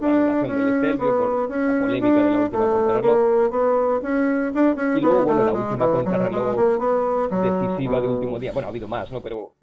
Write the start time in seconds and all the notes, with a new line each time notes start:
0.00 D4
0.47 C#4
0.98 B3
1.48 C#4
1.99 D4
2.52 A3
3.01 A#3
3.50 B3
4.02 C#4
4.54 D4
4.75 C#4
5.01 B3
5.27 A3
5.52 G#3
5.78 E3
6.04 F#3
6.30 G#3
6.55 A#3
6.78 B3
7.30 F#3
7.84 B2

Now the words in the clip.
la anulación del Estelvio, por la polémica de la última contrarreloj. Y luego, bueno, la última contrarreloj decisiva de último día, bueno, ha habido más, ¿no? Pero